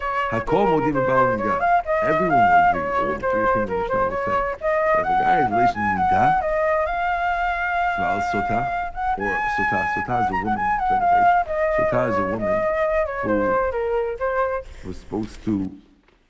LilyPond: \new Staff \with { instrumentName = "flute" } { \time 4/4 \tempo 4 = 131 cis''4 ais'4 c''4 cis''8 f''8 | dis''4 f''4 cis''4 c''4 | ais'8 c''8 cis''4 dis''4 fis''4 | f''8 gis''8 fis''4 dis''4 f''4~ |
f''2.~ f''8 fis''8 | gis''2 fis''8 ais''16 fis''16 gis''8 fis''8 | f''4 dis''4 cis''4 dis''4~ | dis''8 cis''8 c''4 ais'4 c''4 | }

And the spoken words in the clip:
Hakol modim b'bal nidah. Everyone will agree, all the three opinions of Mishnah will say, that if a guy has relation to Nida, Val Sota, or Sota, Sota is a woman, turn the page, Sota is a woman who was supposed to,